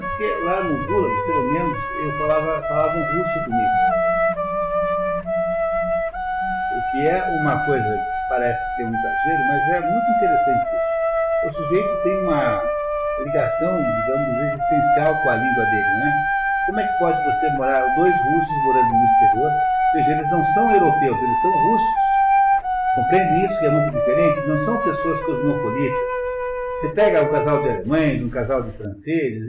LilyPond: \new Staff \with { instrumentName = "flute" } { \time 4/4 \tempo 4 = 69 cis''4 b'4 cis''4 e''4 | fis''8 e''8 d''4 e''4 fis''4~ | fis''2~ fis''16 g''4 f''8.~ | f''16 e''4 d''2 e''8.~ |
e''8. f''8 g''2 fis''8.~ | fis''16 g''4 a''8 g''8 fis''4 g''8.~ | g''16 a''4 g''8. fis''4 e''8 d''8 | cis''4 b'2 a'4 | }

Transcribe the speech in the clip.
porque lá no Gulag, pelo menos, eu falava, falava um russo comigo que é uma coisa que parece ser um exagero, mas é muito interessante isso. O sujeito tem uma ligação, digamos, existencial com a língua dele, né? Como é que pode você morar, dois russos morando no exterior, veja, eles não são europeus, eles são russos. Compreende isso que é muito diferente? Não são pessoas cosmopolitas. Você pega um casal de alemães, um casal de franceses,